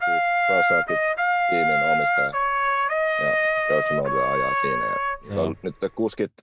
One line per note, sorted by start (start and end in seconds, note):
0.00 0.87 F5
0.87 1.16 D#5
1.17 2.32 F5
2.32 2.88 C#5
2.88 4.04 D#5
4.05 5.20 C#5